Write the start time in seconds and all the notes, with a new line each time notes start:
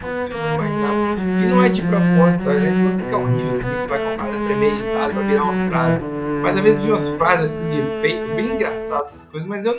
0.01 B3
0.31 A#3
0.59 G#3
1.17 F#3
1.81 F3
2.39 F#3
3.01 B2
3.62 B3
3.88 A3
4.20 G#3
4.79 A3
5.12 G3
5.42 F#3
5.71 E3
5.99 D3
7.20 A3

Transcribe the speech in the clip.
coisas que eu não imaginava. E não é de propósito, né? Senão fica horrível também. Você vai com a parada premeditada pra virar uma frase. Mas às vezes vi umas frases assim de efeito, bem engraçadas essas coisas, mas eu